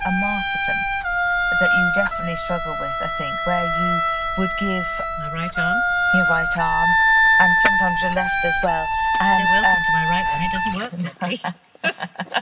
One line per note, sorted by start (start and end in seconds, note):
0.00 1.04 G5
1.04 2.09 F5
2.10 5.52 E5
5.54 6.57 F5
6.57 8.15 A5
8.15 8.67 G5
8.67 10.76 A5